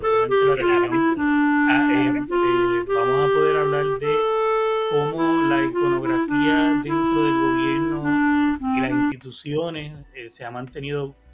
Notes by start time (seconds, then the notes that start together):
0.02 A4
0.28 G4
0.59 F4
0.88 E4
1.16 D4
2.28 F4
2.86 G4
4.01 A4
5.14 E4
5.71 F4
6.01 E4
6.26 D4
6.86 E4
8.00 D4
8.58 C4
8.87 D4